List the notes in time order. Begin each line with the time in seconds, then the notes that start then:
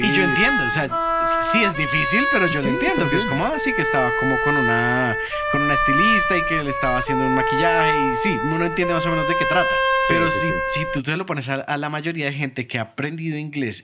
0.00 G#4
0.89 E4
1.73 C#5
2.61 B4
3.52 A4
5.30 D5
6.64 C#5
7.06 A4
8.81 C5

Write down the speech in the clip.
Y yo entiendo, o sea, sí es difícil, pero yo lo Sí, entiendo, que es también. como así que estaba como con una con una estilista y que le estaba haciendo un maquillaje y sí, uno entiende más o menos de qué trata. Sí, pero sí, si, sí. si tú te lo pones a, a la mayoría de gente que ha aprendido inglés